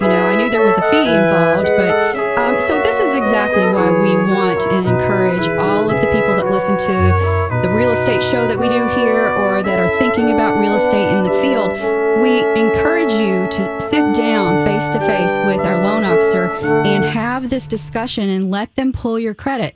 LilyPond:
<<
  \new Staff \with { instrumentName = "trumpet" } { \time 4/4 \tempo 4 = 112 e''4. fis''8 gis''4 fis''4 | e''2 dis''4 cis''4~ | cis''4 b'2 e''4 | cis''2 b'2 |
d''2 e''4 fis''4~ | fis''4 e''2.~ | e''2 fis''2 | g''4 e''2 fis''4 | }
  \new Staff \with { instrumentName = "horn" } { \time 4/4 b'4 cis''8 dis''8 e''4 dis''4 | cis''2~ cis''8 b'4. | ais'4 fis'4 gis'4 b'4~ | b'4 ais'4 fis'2 |
b'2 a'2 | b'2 a'2~ | a'1 | b'2 a'2 | }
  \new Staff \with { instrumentName = "trombone" } { \time 4/4 gis'4 a'4 b'4. a'8 | gis'4 fis'4. gis'16 a'16 gis'4 | fis'8 e'8 dis'4 e'4 gis'4 | fis'4. e'8 dis'2 |
fis'2 e'4 d'4~ | d'2 cis'2~ | cis'2 d'2~ | d'2 cis'4 a4 | }
  \new Staff \with { instrumentName = "tuba" } { \time 4/4 e'4 a4 e4 gis4 | cis'8 b8 ais4 b4 e4 | fis4 b,4 e8 dis8 cis4 | fis4 fis,4 b,2 |
b2 cis'4 d'4 | b4 g4 a2~ | a2 d'4 d4 | g2 a4 d4 | }
>>